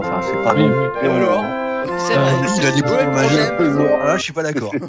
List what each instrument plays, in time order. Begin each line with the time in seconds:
0.00 tuba F3, trombone C4, horn A4, trumpet F5
0.23 tuba G3, horn A#4
0.46 tuba A3, trombone F4, horn C5
0.93 tuba A#3, horn D5, trumpet G5
1.41 tuba C4, trombone E4, horn C5
1.87 tuba F3, trombone F4, trumpet A5
2.34 tuba F4
2.56 tuba E4, trombone G4
2.80 tuba D4, trombone A4, horn D5, trumpet F5
3.04 tuba C4
3.28 tuba B3, trombone G4
3.74 tuba C4, horn C5, trumpet D#5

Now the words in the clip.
Enfin, c'est pas oui, non oui. Et alors? C'est Euh, vrai. Il a le poudres magiques. problème, monsieur Ah, là, je suis pas d'accord.